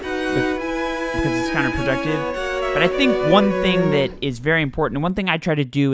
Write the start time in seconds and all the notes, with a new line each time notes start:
0.00 D#4 F#4 B4 F#5
0.56 E4 G#5
1.45 D#4
1.76 C#4 C#5
2.05 B3
2.33 A#3 F#4 F#5
2.61 E5
2.91 B3 D5
3.19 B4
3.49 F#3 C#5
3.79 A#4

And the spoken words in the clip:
but because it's kind of productive. But I think one thing that is very important, one thing I try to do